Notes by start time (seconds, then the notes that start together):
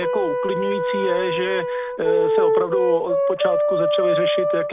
0.00 B4
2.02 A4
2.68 B4
3.06 C#5
3.37 D5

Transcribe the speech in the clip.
jako uklidňující je, že eh, se opravdu od počátku začaly řešit, jak